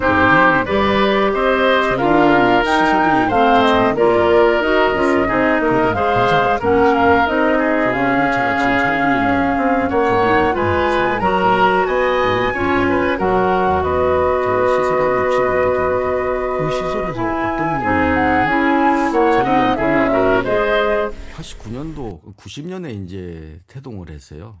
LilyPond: <<
  \new Staff \with { instrumentName = "flute" } { \time 4/4 \tempo 4 = 91 c''4 d''4 dis''4 f''4 | g''4 f''8 dis''8 d''4 dis''4~ | dis''4 f''4 fis''8 f''8 dis''4 | f''2. fis''4 |
gis''4 ais''4 gis''2 | fis''4 dis''2.~ | dis''2 gis''4. fis''8 | gis''4 fis''4 e''4 dis''4 | }
  \new Staff \with { instrumentName = "oboe" } { \time 4/4 g'4 b'4 c''4 ais'4~ | ais'4 c''4 ais'2 | gis'8 ais'8 c''4 ais'4. gis'8~ | gis'2. cis''4 |
b'4 ais'4 dis''4 cis''8 b'8 | ais'4 b'2.~ | b'2. gis'4~ | gis'4 cis''8 dis''8 gis'8 ais'8 c''4 | }
  \new Staff \with { instrumentName = "clarinet" } { \time 4/4 dis'4 g'2 f'4 | dis'4 c'4 f'4 fis'8 f'8 | dis'4 gis'4 cis'4 dis'4 | cis'2.~ cis'8 dis'8 |
f'4 fis'2 f'4 | fis'1~ | fis'2 e'4 dis'4 | e'4. dis'8 e'8 fis'8 gis'4 | }
  \new Staff \with { instrumentName = "bassoon" } { \time 4/4 c'4 g4 c'4 d'4 | dis'4 a4 ais4 dis'8 cis'8 | c'8 ais8 gis4 ais4 c'4 | cis'4 cis4 cis'8 c'8 ais4 |
gis4 fis4 b4 cis'4 | fis4 b2.~ | b2 e'4 c'4 | cis'4 ais8 c'8 cis'4 gis4 | }
>>